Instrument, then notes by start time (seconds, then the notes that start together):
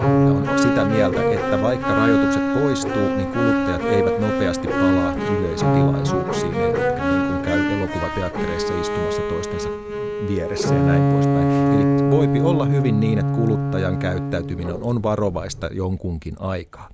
double bass
0.00 C#3
0.45 C#4
0.90 C4
1.14 A#3
1.39 C4
1.81 C#4
2.88 C4
3.33 C#4
3.80 A#3
4.21 C4
4.70 C#4
5.16 G#3
5.61 C#3
6.06 F#3
6.31 G#3
6.52 A#3
6.77 B3
6.98 C#4
7.45 D4
7.87 D#4
8.36 G#3
10.65 C#3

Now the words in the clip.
on sitä mieltä, että vaikka rajoitukset poistuu, niin kuluttajat eivät nopeasti palaa yleisötilaisuuksiin, eivätkä niin kuin käy elokuvateattereissa istumassa toistensa vieressä ja näin poispäin. Eli voipi olla hyvin niin, että kuluttajan käyttäytyminen on varovaista jonkunkin aikaa.